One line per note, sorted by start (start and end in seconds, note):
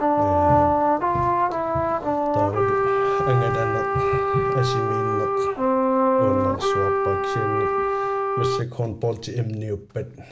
0.00 1.00 D4
1.00 1.50 F4
1.50 2.01 E4
2.01 2.52 D4
2.53 5.56 G4
5.56 6.58 C4
6.61 8.62 G4